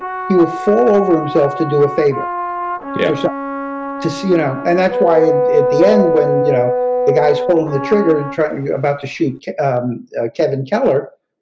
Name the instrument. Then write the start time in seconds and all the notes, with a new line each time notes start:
trombone
0.00 F#4
2.10 F4
2.81 C#4
4.87 B3
7.69 C#4